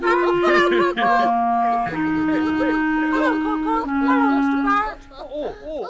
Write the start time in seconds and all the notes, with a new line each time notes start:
0.00 F4
0.94 A#3
1.91 D#4
3.82 C#4